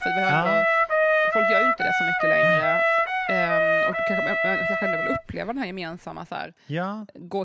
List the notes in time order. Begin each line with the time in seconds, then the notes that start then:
0.00 F#5
0.44 E5
0.89 D#5
1.31 E5
1.79 F#5
2.19 D#5
2.62 E5
3.06 F#5
3.28 E5
3.48 D#5
3.93 E5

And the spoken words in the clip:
För vi har Ja. ändå, folk gör ju inte det så mycket längre. Ehm, och då kanske kanske ändå vill uppleva den här gemensamma, så här, Ja, gå